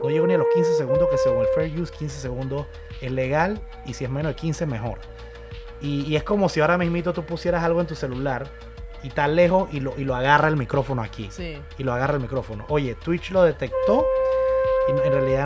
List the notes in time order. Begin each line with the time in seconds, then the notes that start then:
0.00 A#4
0.86 C5
1.71 A#4
13.71 C5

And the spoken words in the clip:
No llegó ni a los 15 segundos, que según el Fair Use 15 segundos es legal y si es menos de 15 mejor. Y, y es como si ahora mismito tú pusieras algo en tu celular y está lejos y lo, y lo agarra el micrófono aquí. Sí. Y lo agarra el micrófono. Oye, Twitch lo detectó y en realidad